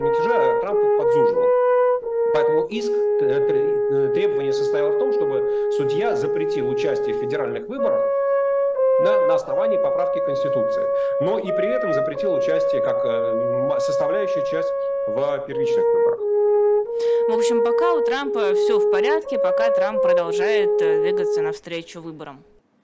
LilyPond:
\new Staff \with { instrumentName = "horn" } { \time 4/4 \tempo 4 = 89 ais'4 gis'8 ais'8 b'4 ais'4 | gis'1~ | gis'2.~ gis'8 cis''8~ | cis''4 c''4 cis''2~ |
cis''4 dis''4 cis''2~ | cis''2. ais'4 | gis'4 ais'2 gis'4~ | gis'8 cis''4 c''8 gis'2 | }